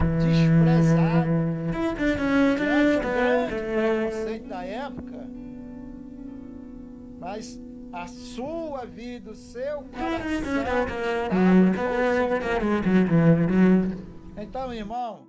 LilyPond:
\new Staff \with { instrumentName = "cello" } { \time 4/4 \tempo 4 = 138 e1 | e'8 d'8 cis'4 d'4 b4 | a2 b2~ | b1~ |
b1~ | b2. e'8 dis'8 | cis'8 b8 ais4 fis4 b4~ | b8 ais8 gis8 fis8 e4 fis4 | }